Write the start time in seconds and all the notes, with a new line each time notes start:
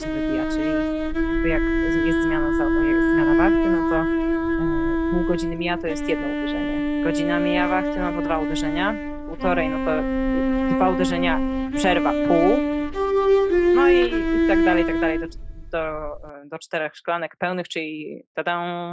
0.00 D#4
1.13 E4
5.87 D4
9.38 C4
11.72 D4
12.94 G4
13.50 F4
14.10 E4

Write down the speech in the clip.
się wybija, czyli jakby jak jest zmiana, zmiana wachty, no to e, pół godziny mija, to jest jedno uderzenie. Godzina mija wachty, no to dwa uderzenia półtorej, no to dwa uderzenia, przerwa pół, no i, i tak dalej, i tak dalej, do, do, do czterech szklanek pełnych, czyli tadą,